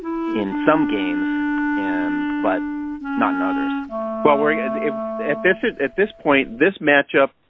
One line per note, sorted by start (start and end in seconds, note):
0.00 0.43 E4
0.48 3.00 D4
3.00 3.86 C#4
3.88 5.59 A3